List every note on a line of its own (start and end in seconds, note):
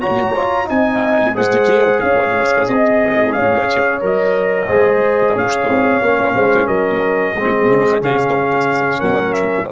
0.00 0.33 F#4
0.00 0.69 F#4
0.00 0.67 C#5
0.00 0.67 A#5
0.35 0.64 F4
0.64 1.35 C4
0.64 1.31 D#4
0.64 1.35 D#5
0.64 1.36 G#5
1.35 2.01 G#3
1.35 4.00 G#4
1.35 2.02 C5
1.35 1.99 F#5
1.99 2.68 C#4
1.99 2.68 C#5
1.99 2.66 F5
2.67 3.35 C4
2.67 3.32 D#5
2.67 3.35 D#5
3.32 4.02 C#4
3.32 4.67 C#5
3.32 3.99 F5
4.00 4.68 F#3
4.00 4.67 A#4
4.00 5.37 D#5
4.67 5.35 G#3
4.67 6.01 G#4
4.67 5.33 C5
5.33 5.68 C#4
5.33 6.33 C#5
5.33 6.67 F5
5.68 6.01 C4
6.01 6.35 A#3
6.01 7.35 C#4
6.33 6.67 G#3
6.33 6.66 C5
6.66 7.34 F#3
6.66 7.33 A#4
6.66 8.00 D#5
7.35 8.01 G#3
7.35 8.00 C4
7.35 8.99 G#4
8.00 9.01 C#3
8.00 9.67 C#4
8.00 9.00 F5
8.99 9.67 F#3
8.99 9.65 A#4
8.99 9.32 F#5
9.32 9.66 E5